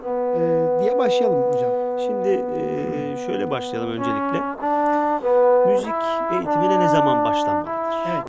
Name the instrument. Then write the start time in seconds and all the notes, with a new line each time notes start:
trombone
0.00 B3
3.97 C#4
4.60 D4
5.21 B3
5.83 E4
6.44 D4
7.65 E4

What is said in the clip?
E, diye başlayalım hocam. Şimdi e, şöyle başlayalım öncelikle. Müzik eğitimine ne zaman başlanmalıdır? Evet,